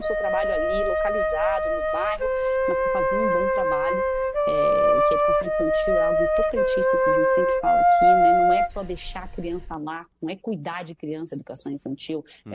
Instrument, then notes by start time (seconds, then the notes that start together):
flute
0.00 D#5
2.19 C5
4.33 D5
5.42 D#5
6.55 C5
7.60 F5